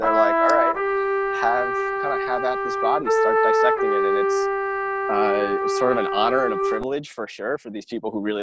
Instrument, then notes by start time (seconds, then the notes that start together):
trombone
0.02 E4
0.75 G4
3.05 A4
3.77 G4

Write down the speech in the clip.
they're like, "All right, have kind of have at this body, start dissecting it," and it's uh, sort of an honor and a privilege for sure for these people who really